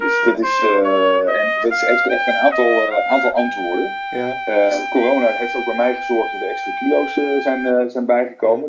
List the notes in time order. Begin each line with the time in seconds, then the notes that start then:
0.00 A#4
0.42 C5
0.83 C#5
1.26 D#5
1.70 F5
2.09 G5
2.51 D#5
2.90 F5
3.36 G5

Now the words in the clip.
Dus dat is, en dat is echt, echt een aantal, aantal antwoorden. Ja. corona heeft ook bij mij gezorgd dat er extra kilo's zijn, zijn bijgekomen.